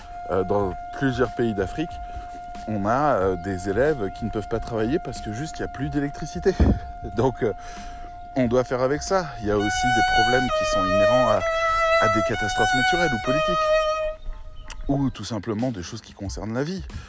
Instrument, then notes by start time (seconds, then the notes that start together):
violin
0.00 F5
9.59 F#5
10.48 D#5
11.40 E5
12.33 F#5
13.24 D#5